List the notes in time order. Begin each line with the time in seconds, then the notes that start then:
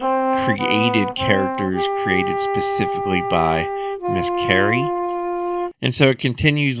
0.00 C4
0.57 B3
1.14 C4
1.72 G4
3.98 F4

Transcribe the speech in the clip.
created characters created specifically by Miss Carey. And so it continues.